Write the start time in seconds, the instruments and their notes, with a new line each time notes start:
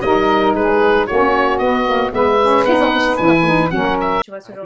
0.00 tuba G3, saxophone D#4 A#4, oboe D#5
0.54 tuba G#3, saxophone G#4, oboe B4
1.06 tuba A#3, saxophone C#4 F#4, oboe C#5
1.58 tuba B3, saxophone B3, oboe D#5
1.86 saxophone A#3
2.11 tuba G#3, saxophone B3 B4, oboe E5
2.41 saxophone C#4
2.65 tuba B3, saxophone D#4, oboe F#5
3.17 tuba E3, saxophone E4, oboe G#5
3.44 saxophone D#4
3.70 tuba F#3, saxophone C#4 A#4, oboe F#5
4.00 oboe E5